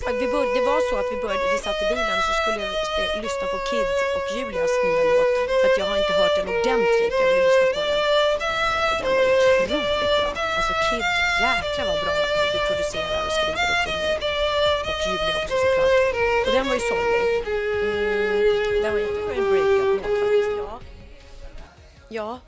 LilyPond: \new Staff \with { instrumentName = "violin" } { \time 4/4 \tempo 4 = 93 b'2 cis''8 dis''8 e''4 | dis''4 cis''2 b'4~ | b'8 c''8 d''4 ais'4 c''4 | d''4 e''4 c''4 d''4 |
e''4 f''4 d''2 | dis''4 f''8 dis''8 d''4 dis''4 | c''4 ais'8 c''16 cis''16 ais'4 gis'4~ | gis'2 g'4 gis'4 | }